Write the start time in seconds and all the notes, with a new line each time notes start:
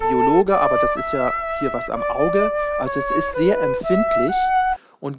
0.00 A4
0.48 D5
0.95 E5
1.93 D5
2.84 C#5
3.33 B4
3.82 E5
4.28 F#5